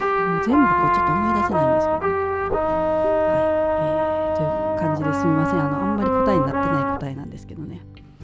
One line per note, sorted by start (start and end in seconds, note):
0.00 0.49 G4
0.52 1.51 F4
1.51 2.01 D#4
2.01 2.51 G4
2.53 5.00 D#4
5.00 5.99 C#4
5.99 6.49 C4
6.50 7.00 C#4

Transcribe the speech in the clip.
のを全部こうちょっと思い出せないんですけどね、という感じですみません。あのあんまり答えになってない答えなんですけどね。